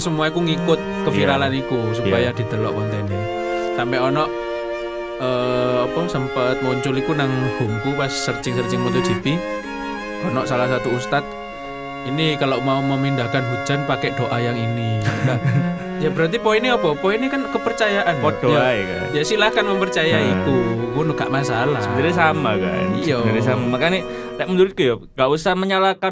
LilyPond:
<<
  \new Staff \with { instrumentName = "violin" } { \time 4/4 \tempo 4 = 78 dis''2 d''4 dis''4 | f''4 d''2 dis''4 | f''4 gis''4 f''4 ais''4 | gis''4. fis''4 f''4.~ |
f''1~ | f''4 dis''4 f''2 | fis''4 dis''4 cis''4 b'4~ | b'4 cis''4 dis''2 | }
  \new Staff \with { instrumentName = "violin" } { \time 4/4 ais'1 | c''4 ais'2 gis'4~ | gis'2. cis''4 | c''8 ais'8 c''4. cis''4.~ |
cis''1~ | cis''4. c''8 cis''2~ | cis''4 b'4 ais'4 fis'4~ | fis'1 | }
  \new Staff \with { instrumentName = "viola" } { \time 4/4 g'2 f'4 g'4 | f'2. dis'4 | cis'4 dis'4 cis'4 fis'8 f'8 | dis'8 cis'8 dis'4 gis'2~ |
gis'1~ | gis'1 | fis'2~ fis'8 e'8 dis'4~ | dis'4 ais4 b4 ais4 | }
  \new Staff \with { instrumentName = "cello" } { \time 4/4 dis8 f8 g8 gis8 ais4 dis4 | a4 ais2 c'4 | cis'4 c'4 cis'4 fis4 | gis2. cis4~ |
cis2.~ cis8 dis8 | f8 fis8 gis4 cis'4 b4 | ais4 b4 fis4 b,4 | b4 fis4 b,2 | }
>>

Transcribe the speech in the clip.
semua aku ngikut keviralan iku supaya Iya. didelok kontennya sampai ono eh apa sempat muncul iku nang homeku pas searching-searching MotoGP ono salah satu ustad ini kalau mau memindahkan hujan pakai doa yang ini. Nah, ya berarti poinnya apa? Poinnya kan kepercayaan ya. Podo ya, ae kan ya silakan mempercayai Nah. iku, ngono gak masalah. sebenarnya sama kan Iya. sebenarnya sama makanya lek menurutku ya gak usah menyalahkan